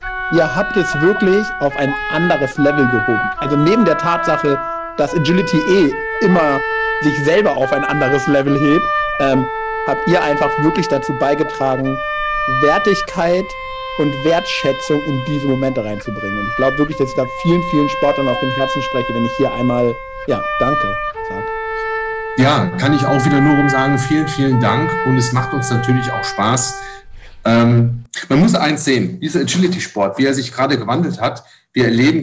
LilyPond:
\new Staff \with { instrumentName = "oboe" } { \time 4/4 \tempo 4 = 71 fis'2 gis'4 fis'4 | e'2 b'4 a'4~ | a'4 g'4 d''4 a'4~ | a'2 d''4. c''8~ |
c''2. d''4 | c''1 | d''4 a'2 g'4~ | g'4 a'4 g'2 | }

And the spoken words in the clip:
ihr habt es wirklich auf ein anderes Level gehoben. Also neben der Tatsache, dass Agility eh immer sich selber auf ein anderes Level hebt, ähm, habt ihr einfach wirklich dazu beigetragen, Wertigkeit und Wertschätzung in diese Momente reinzubringen. Und ich glaube wirklich, dass ich da vielen, vielen Sportlern auf dem Herzen spreche, wenn ich hier einmal, ja, danke sage. Ja, kann ich auch wieder nur um sagen, vielen, vielen Dank. Und es macht uns natürlich auch Spaß. Ähm, man muss eins sehen, dieser Agility-Sport, wie er sich gerade gewandelt hat, wir erleben